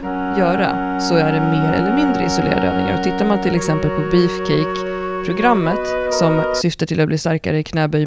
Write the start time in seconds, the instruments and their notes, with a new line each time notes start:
0.00 bassoon F#3, clarinet C#4, oboe A#4, flute F#5
3.55 clarinet F#4, flute C#5
5.60 bassoon B3, oboe B4, flute D#5
6.10 oboe A#4